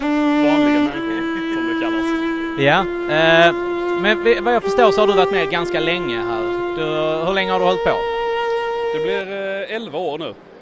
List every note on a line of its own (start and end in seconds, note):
0.00 0.91 D4
0.92 2.77 E4
2.78 4.62 F4
4.62 5.54 G4
5.54 7.37 F4
7.37 9.21 A#4